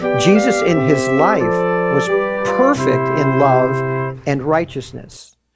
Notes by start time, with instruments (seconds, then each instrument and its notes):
0.00 tuba B3, trombone G4, horn D5, trumpet G5
0.35 trumpet F5
0.69 tuba C4, horn C5, trumpet E5
1.38 tuba F3, trombone A4, trumpet D5
2.05 tuba G3, trombone G4, horn B4
2.44 trombone F4
2.75 tuba C3, trombone E4, horn G4, trumpet C5